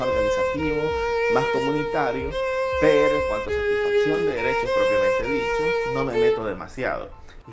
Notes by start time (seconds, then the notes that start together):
0.00 C5
0.57 A#4
2.31 C5
3.47 G#4
4.36 A#4
4.65 C5
5.22 A#4
6.12 A4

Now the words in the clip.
organizativo, más comunitario, pero en cuanto a satisfacción de derechos propiamente dicho, no me meto demasiado. Y